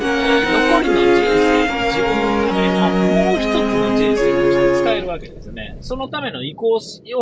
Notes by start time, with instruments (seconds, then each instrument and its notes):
0.00 cello A#3, viola C#4, violin A#4 F#5
0.43 cello C4, viola D#4
0.81 cello C#4, viola F4, violin G#4 F5
1.25 cello C4, viola D#4
1.67 cello A#3, viola C#4, violin A#4
2.10 cello G#3
2.50 cello F#3, violin D#5
3.34 cello G#3, viola C4, violin G#4
4.16 cello C#3, viola F4, violin C#5